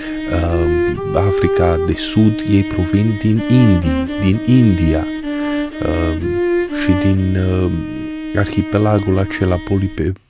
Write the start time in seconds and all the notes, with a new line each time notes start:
0.00 D#4
0.50 F4
0.95 G4
1.92 D#4
3.37 D4
3.82 C4
4.06 D4
4.32 D#4
5.23 D4
5.72 D#4
6.22 F4
6.69 D4
7.16 D#4